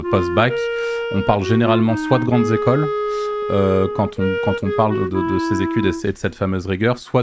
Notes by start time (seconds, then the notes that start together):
0.00 F4
0.46 A#4
1.41 F#4
1.61 F4
1.84 D#4
2.28 G#4
4.16 A#4
4.62 G#4
4.86 F#4
5.10 E4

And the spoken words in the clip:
post-bac. On parle généralement soit de grandes écoles, euh, quand, on, quand on parle de, ces études et de cette fameuse rigueur, soit